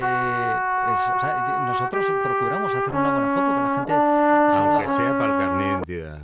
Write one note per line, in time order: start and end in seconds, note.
0.00 1.92 F#4
1.92 2.89 G4
2.92 3.87 C#4
3.87 4.84 D4
4.85 5.82 C#4